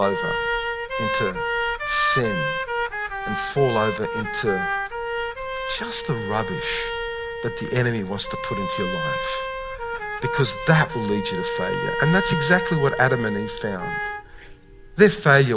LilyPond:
\new Staff \with { instrumentName = "oboe" } { \time 4/4 \tempo 4 = 135 ais'2 c''4 ais'4 | d''4 c''4 ais'8 gis'8 g'4 | c''4 ais'8 gis'8 g'4 ais'4 | c''4 ais'2.~ |
ais'2~ ais'8 c''4.~ | c''2 ais'8 gis'8 ais'8 c''8~ | c''8 ais'2.~ ais'8~ | ais'2. gis'4 | }